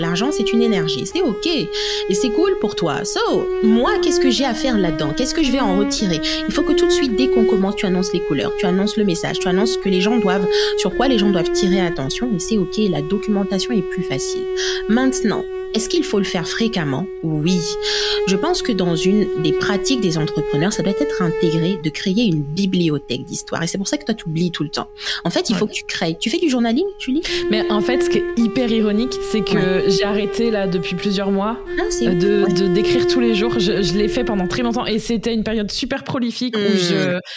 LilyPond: \new Staff \with { instrumentName = "viola" } { \time 4/4 \tempo 4 = 55 g'4 gis'2 fis'8 f'8 | dis'4 cis'8 dis'8 f'8 fis'8 gis'4~ | gis'8 fis'8 gis'4 f'4 fis'4~ | fis'1 |
gis'4 fis'4. gis'8 a'4 | gis'1~ | gis'4 f'4 g'2~ | g'4 f'2. | }